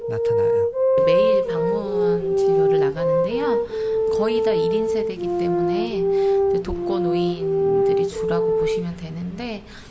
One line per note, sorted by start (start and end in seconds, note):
0.00 0.72 A#4
0.72 1.45 C5
1.45 1.82 A#4
1.83 2.19 G#4
2.19 2.93 G4
2.95 3.30 C5
3.30 3.67 A#4
3.69 5.16 A4
5.16 5.89 F4
5.89 6.63 G4
6.66 7.37 F4
7.37 8.11 G4
8.12 8.86 A4